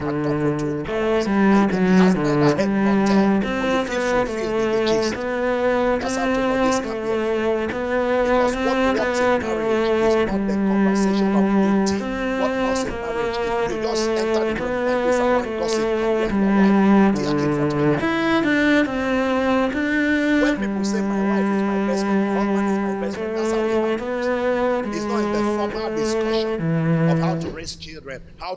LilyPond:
\new Staff \with { instrumentName = "cello" } { \time 4/4 \tempo 4 = 70 d4 a8 g8 fis8 d8 g4 | c'8 b8 a4 b4 c'4 | a4 b4 c'8 b8 a4 | g2 c'4 ais4 |
a4 b4 a4 g4 | d4 e'8 d'8 c'4 d'4 | g2. a4 | b4 gis4 a4 e4 | }